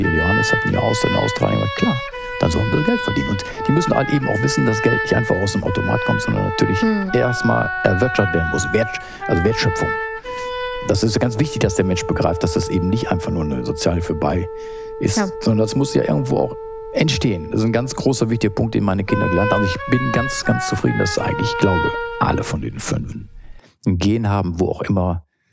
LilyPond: \new Staff \with { instrumentName = "oboe" } { \time 4/4 \tempo 4 = 85 a'4 b'4 cis''4 b'4~ | b'4 a'8 gis'8 a'2 | b'4 a'4 fis'2~ | fis'4 g'8 a'4 b'4 a'8~ |
a'1~ | a'1~ | a'2. b'4 | cis''4 fis'8 gis'8 ais'2 | }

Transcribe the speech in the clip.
Johannes hat ein Jahr Auszeit in Australien. Klar, dann sollen wir ein bisschen Geld verdienen. Und die müssen halt eben auch wissen, dass Geld nicht einfach aus dem Automat kommt, sondern natürlich hm. erstmal erwirtschaftet werden muss. Wert, also Wertschöpfung. Das ist ganz wichtig, dass der Mensch begreift, dass das eben nicht einfach nur eine Sozialhilfe bei ist, ja. sondern das muss ja irgendwo auch entstehen. Das ist ein ganz großer, wichtiger Punkt, den meine Kinder gelernt haben. Ich bin ganz, ganz zufrieden, dass eigentlich, ich glaube, alle von den Fünfen ein Gen haben, wo auch immer